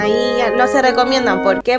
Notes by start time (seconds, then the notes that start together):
0.00 G#3 G#4 C5 D#5
0.80 A#3 C#4 A#4 F#5
1.22 C4 D#4